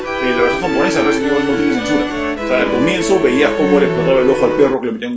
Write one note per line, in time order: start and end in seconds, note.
0.00 0.60 E4
0.00 0.62 G4
0.00 0.59 B4
0.00 0.63 G5
0.60 1.19 C#4
0.60 1.21 E4
0.60 1.76 A4
0.60 0.92 A5
0.92 1.19 G5
1.19 1.50 D4
1.19 2.36 F#5
1.50 1.78 C#4
1.50 1.80 E4
1.76 2.07 B3
1.76 2.39 D4
1.76 2.06 D5
2.10 2.37 A3
2.10 2.36 C#5
2.36 2.96 G#3
2.36 3.56 E4
2.36 2.95 B4
2.36 2.65 E5
2.67 2.96 D5
2.95 3.26 A3
2.95 4.71 A4
2.95 4.17 C#5
3.29 3.58 G#3
3.56 3.86 F#3
3.56 4.74 F#4
3.86 4.14 E3
4.14 4.73 D#3
4.14 4.74 B4